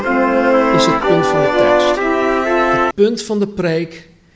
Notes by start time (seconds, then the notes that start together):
0.00 A3 C4 F4 C5
0.52 E4
0.99 B3 D4 G4 D5
1.49 F4
1.95 C4 E4 G4 E5
2.43 F4 A4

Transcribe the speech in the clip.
is het punt van de tekst. Het punt van de preek